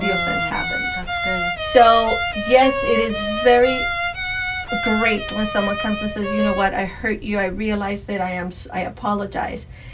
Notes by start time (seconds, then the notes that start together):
0.00 F5
0.51 F#5
1.06 F5
1.56 D#5
2.06 F5
2.32 D#5
2.59 C#5
3.09 D#5
3.62 F5
4.14 F#5
4.67 F5
5.17 D#5
6.22 C#5